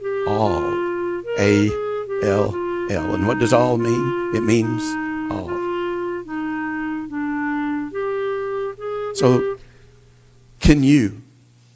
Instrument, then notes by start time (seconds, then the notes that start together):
clarinet
0.00 G4
0.42 F4
1.23 A#4
1.65 G#4
2.06 G4
2.49 F4
2.92 D#4
3.75 F4
4.58 D#4
5.45 F4
6.24 D#4
7.08 D4
7.91 G4
8.77 G#4
9.14 G4